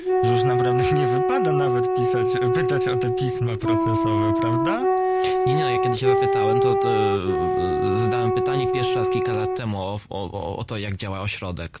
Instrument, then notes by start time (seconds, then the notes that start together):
saxophone
0.00 F#4
3.57 E4
4.76 F#4
5.98 G4
7.20 F#4